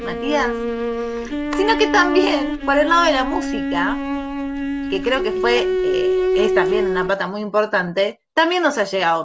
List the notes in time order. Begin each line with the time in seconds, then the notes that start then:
0.00 A#3
1.29 D4
2.59 C#4
5.14 F#4